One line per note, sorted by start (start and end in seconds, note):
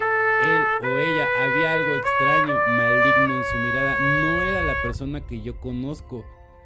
0.00 0.82 A4
0.82 2.04 B4
2.04 2.45 C#5
2.47 3.27 D5
3.27 4.91 C#5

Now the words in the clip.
él o ella. Había algo extraño, maligno en su mirada. No era la persona que yo conozco